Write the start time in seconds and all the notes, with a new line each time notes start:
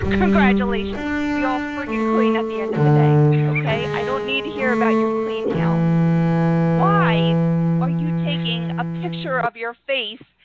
0.02 G3
0.95 D4
1.87 A3
2.76 D3
3.70 G#3
4.59 A3
5.53 E3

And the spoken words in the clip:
Congratulations. We all freaking clean at the end of the day. Okay? I don't need to hear about your clean house. Why are you taking a picture of your face